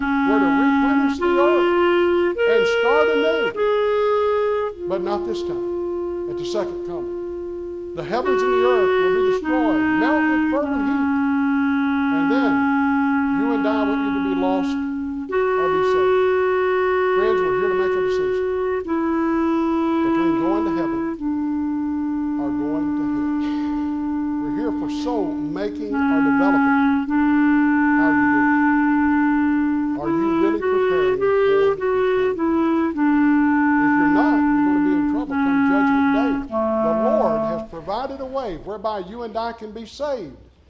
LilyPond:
\new Staff \with { instrumentName = "clarinet" } { \time 4/4 \tempo 4 = 51 cis'4 f'4 ais'4 gis'4 | f'2. fis'4 | dis'4 cis'2.~ | cis'4 fis'2. |
e'2 d'2~ | d'2 cis'4 d'4~ | d'4. e'8 fis'8 g'8 fis'8 e'8 | d'2 cis'4 a4 | }